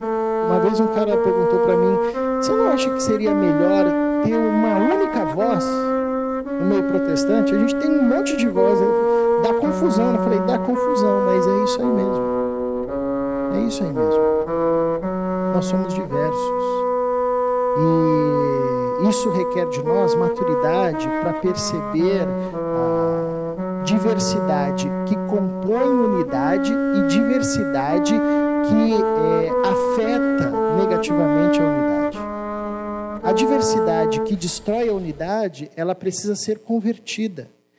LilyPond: \new Staff \with { instrumentName = "bassoon" } { \time 4/4 \tempo 4 = 56 a4 ais4 c'4 d'4 | dis'4 c'4 cis'2 | ais4 fis4 b4 b,4 | cis4 dis8 e8 fis4 b4~ |
b2~ b8 ais8 b8 dis'8 | gis8 fis8 e4 fis2 | b8 cis'4. d'4 a8 b8 | cis'8 a8 d'4 gis4 a4 | }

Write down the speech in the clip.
Uma vez um cara perguntou para mim: você não acha que seria melhor ter uma única voz no meio protestante? A gente tem um monte de vozes. Dá confusão. Eu falei: dá confusão, mas é isso aí mesmo. É isso aí mesmo. Nós somos diversos. E isso requer de nós maturidade para perceber a diversidade que compõe unidade e diversidade que é, afeta negativamente a unidade. A diversidade que destrói a unidade, ela precisa ser convertida